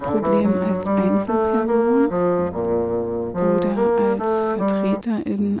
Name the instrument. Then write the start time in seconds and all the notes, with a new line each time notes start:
bassoon
0.00 D3
0.21 E3
0.43 F#3
0.84 G3
1.26 A3
1.67 A#3
2.09 F3
2.52 A#2
3.33 F3
3.75 A#3
4.18 A3
4.57 G3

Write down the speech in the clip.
Problem als Einzelperson oder als Vertreterin